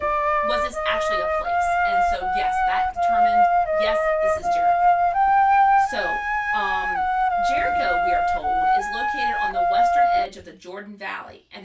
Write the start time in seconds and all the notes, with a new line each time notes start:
0.00 D5
0.72 D#5
1.43 F5
2.18 F#5
2.95 F5
3.65 D#5
4.41 F5
5.13 G5
5.86 G#5
6.95 F#5
7.29 F5
8.41 F#5
8.78 G#5
9.52 F5